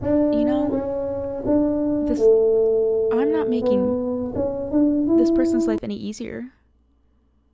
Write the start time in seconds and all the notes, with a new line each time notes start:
0.01 D4
0.71 C#4
1.46 D4
2.17 A3
3.61 B3
4.35 C#4
4.71 D4
5.07 E4